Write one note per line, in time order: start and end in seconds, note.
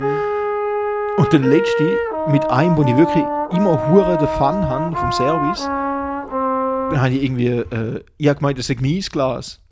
0.00 1.40 G#4
1.41 2.11 A#4
2.11 2.79 D#4
2.79 3.49 D4
3.52 4.91 D#4
4.93 5.57 F4
5.57 6.27 C#4
6.30 7.00 C4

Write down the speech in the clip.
Mhm. Und der letzte, mit einem, wo ich wirklich immer hure den Fun habe vom Service, dann habe ich irgendwie, äh, ich habe gemeint, das ist ein Glas.